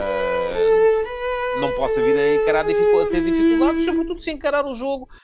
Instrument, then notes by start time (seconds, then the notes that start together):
viola
0.00 B4
0.54 A4
1.05 B4
1.84 A4
2.61 G#4
3.10 E4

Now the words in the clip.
não possa vir a, encarar a ter dificuldades, sobretudo se encarar o jogo